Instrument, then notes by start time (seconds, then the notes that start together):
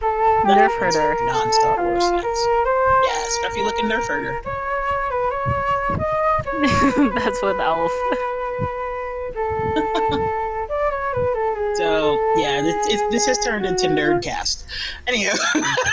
flute
0.01 A4
0.44 G4
0.66 A#4
1.33 A4
1.77 F4
2.22 A#4
2.64 C5
3.08 A#4
4.44 C#5
5.10 B4
5.30 C#5
5.97 D#5
6.45 C#5
6.89 B4
7.01 C#5
7.10 B4
9.34 A4
10.68 D5
10.91 C#5
11.13 B4
11.34 A4
11.54 G#4
12.01 A4
12.43 G#4
13.56 F#4
14.01 F4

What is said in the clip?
nerf herder. Non Star Wars fans. Yeah, scruffy looking nerf herder. That's with Elf. So yeah, this, it's, this has turned into Nerdcast. Anywho,